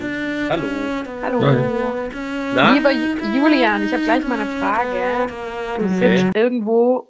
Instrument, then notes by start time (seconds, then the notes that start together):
cello
0.00 D4
0.55 C#4
1.05 B3
2.13 C#4
2.65 D#4
3.20 E4
3.69 D#4
4.22 C#4
4.76 B3
5.29 A#3
5.80 F#3